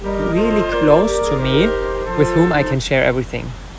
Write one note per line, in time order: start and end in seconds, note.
0.00 0.33 G3
0.00 0.34 G4
0.00 0.35 A#4
0.00 0.71 D#5
0.33 0.67 A3
0.33 1.04 F4
0.33 1.04 C5
0.70 1.38 A#3
0.70 1.38 D5
1.04 1.21 G4
1.04 2.05 A#4
1.22 1.39 G#4
1.38 2.07 D#3
1.38 2.08 G4
1.38 2.76 C5
2.05 2.76 F3
2.05 2.44 F4
2.05 2.74 A4
2.44 2.76 D#4